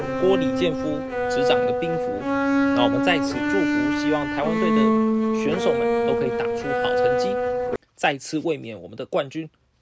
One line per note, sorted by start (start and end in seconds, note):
0.00 1.10 C4
1.10 2.20 B3
2.20 3.31 C#4
3.32 4.42 D4
4.42 5.54 A3
5.54 6.62 A#3
6.62 7.73 B3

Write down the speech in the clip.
郭李建夫执掌的兵符。那我们在此祝福，希望台湾队的选手们都可以打出好成绩，再次卫冕我们的冠军。